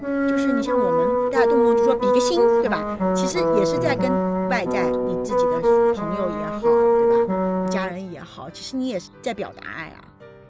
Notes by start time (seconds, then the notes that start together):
0.00 C#4
0.64 B3
1.33 A#3
1.98 B3
2.35 A#3
2.63 G#3
2.98 F#3
3.33 E3
3.96 F#3
4.62 B2
5.28 B3
5.61 A#3
5.95 G#3
6.61 A#3
7.26 F#3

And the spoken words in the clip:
就是你像我们大家动不动就说比个心，对吧？其实也是在跟嗯外在你自己的朋友也好，对吧？家人也好，其实你也是在表达爱啊，